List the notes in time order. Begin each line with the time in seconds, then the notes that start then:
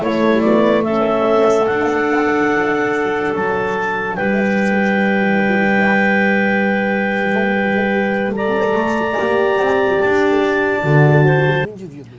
0.00 A3 E4 C#5
0.40 B3 D5
0.83 C#4 A4 E5
1.66 D4 F#5
3.34 F#3 A5
4.15 G3 B4 G5
8.31 A4 D5 A#5
8.73 A3
9.18 A#3 G4
9.57 C4
10.00 D4 A5
10.82 D3 F#4
11.25 C5